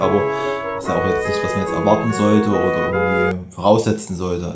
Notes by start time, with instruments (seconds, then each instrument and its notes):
0.00 tuba C#3, trombone E4, horn G#4, trumpet C#5
0.43 tuba C#4
0.63 horn A#4
0.83 tuba B3, trombone F#4, horn B4, trumpet D#5
1.04 tuba A3
1.24 tuba G#3, trombone G#4
1.47 tuba F#3
1.65 tuba E3, trumpet C#5
2.08 tuba F#3, trombone F#4, horn A#4
2.48 tuba B3, horn B4, trumpet D#5
2.92 tuba G#3, trombone G#4, trumpet F5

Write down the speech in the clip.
Aber ist ja auch jetzt nicht, was man jetzt erwarten sollte oder irgendwie voraussetzen sollte.